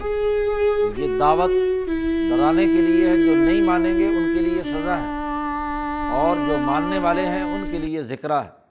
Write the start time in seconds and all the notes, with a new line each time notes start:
0.00 G#4
0.96 F#4
1.87 E4
4.63 D4